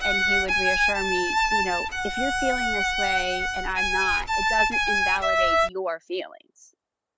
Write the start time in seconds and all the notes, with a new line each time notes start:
0.00 F#5
0.48 G#5
0.94 A5
1.91 F#5
3.75 G#5
4.27 A5
4.71 G#5
5.21 E5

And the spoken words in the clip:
and he would reassure me, you know, if you're feeling this way and I'm not, it doesn't invalidate your feelings.